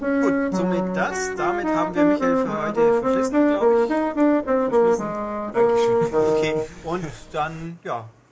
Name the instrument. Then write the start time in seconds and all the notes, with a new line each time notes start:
bassoon
0.00 C#4
0.51 F#3
1.10 F#4
1.36 F4
1.62 D#4
1.95 D4
2.19 C4
2.46 G#3
2.75 A#3
3.02 C4
3.32 D4
3.59 A#3
3.88 D#4
4.15 D4
4.46 C4
4.70 A#3
4.97 G#3
5.54 A#3
6.11 D#3